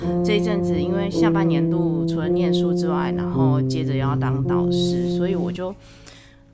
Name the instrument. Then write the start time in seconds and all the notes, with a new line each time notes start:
tuba
0.01 F3
1.13 E3
2.22 F3
3.33 C3
4.43 F3